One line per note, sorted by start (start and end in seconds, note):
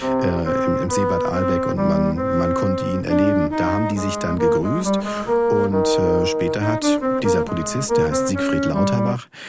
0.00 0.43 C3
0.44 0.88 C4
0.88 1.31 B3
1.31 1.75 C4
1.76 2.14 G3
2.14 3.02 C4
3.08 3.50 D4
3.50 3.94 D#4
3.95 4.37 G#3
4.37 4.59 A#3
4.63 4.83 G#3
4.83 5.03 G3
5.03 5.25 G#3
5.26 5.69 A#3
5.70 6.58 D#3
6.60 6.81 D#4
6.81 7.00 D4
7.00 7.22 C4
7.23 7.45 A#3
7.46 7.87 G#3
7.87 8.09 A#3
8.10 8.32 C4
8.33 8.73 C#4
8.73 9.16 G3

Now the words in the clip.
äh, im, im Seebad Aalbeck und man, man konnte ihn erleben. Da haben die sich dann gegrüßt und äh, später hat dieser Polizist, der heißt Siegfried Lauterbach,